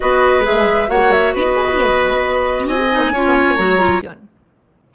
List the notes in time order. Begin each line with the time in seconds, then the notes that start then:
0.00 B3 F#4 B4 D#5
0.43 G#3 G#4 E5
0.87 A#3 F#4 C#5 F#5
1.12 E5
1.34 B3 B4 D#5
2.67 C4 D#5 G#5
2.91 D#4
3.11 C#4 F4 C#5
3.56 F#3 F#4 A#5
3.78 F4